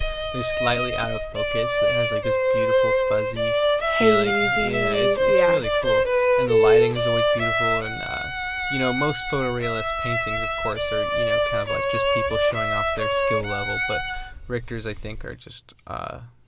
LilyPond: \new Staff \with { instrumentName = "violin" } { \time 4/4 \tempo 4 = 134 dis''2. d''4~ | d''4 c''2~ c''8 d''8~ | d''8 e''4 f''4 e''8 d''8 c''8~ | c''8 d''8 c''8 b'4 a'4 d''8~ |
d''8 e''4 fis''2~ fis''8~ | fis''4. e''2~ e''8 | d''2 cis''4. d''8 | e''4 cis''4 fis''2 | }